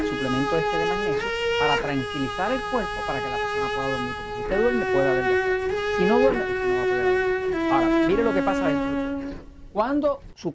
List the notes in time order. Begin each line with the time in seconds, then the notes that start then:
0.00 G#4
1.20 A#4
1.80 G#4
4.52 F#4
5.70 G#4
6.34 F#4
7.52 E4
8.11 C#4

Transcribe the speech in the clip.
suplemento este de magnesio, para tranquilizar el cuerpo para que la persona pueda dormir. Porque si usted duerme, puede adelgazar. Si no duerme, usted no va a poder adelgazar. Ahora, mire lo que pasa dentro del cuerpo. Cuando su